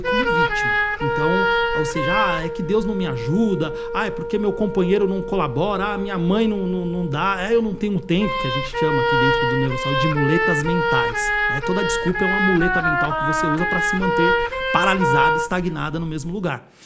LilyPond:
\new Staff \with { instrumentName = "oboe" } { \time 4/4 \tempo 4 = 124 b'8 ais'8 gis'4 ais'2 | c''4 ais'2.~ | ais'1~ | ais'1~ |
ais'4 c''4 ais'2 | c''4 a'4 ais'4 gis'4 | ais'4 gis'4 fis'8 f'8 dis'4 | gis'4 ais'4 c''4 ais'4 | }